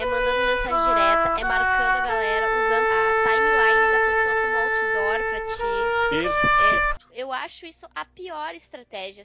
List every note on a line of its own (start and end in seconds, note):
0.00 0.69 B4
0.69 1.39 E4
1.41 2.08 F#4
2.08 5.57 A4
5.59 6.23 A#4
6.23 6.93 D5